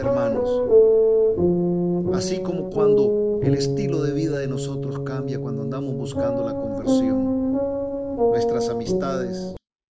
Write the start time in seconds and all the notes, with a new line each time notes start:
0.02 C#4
0.34 B3
0.68 A3
1.37 F3
2.05 F#3
2.73 G#3
3.42 C#3
6.14 C#4
6.85 C4
7.52 C#4
8.17 A#3
8.87 F#3